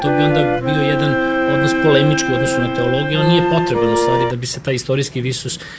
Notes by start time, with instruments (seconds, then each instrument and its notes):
0.00 bassoon D4, viola F4, clarinet B4, flute G5
0.30 flute F5
0.59 bassoon C4, viola E4, clarinet C5, flute G5
3.11 bassoon F3, viola F4, flute A5
3.71 bassoon A#3, clarinet D5, flute A#5